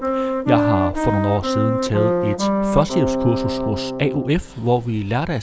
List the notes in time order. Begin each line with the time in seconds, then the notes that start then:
0.00 C4
0.44 D4
0.94 D#4
1.41 C4
1.92 F3
2.37 G3
2.86 C3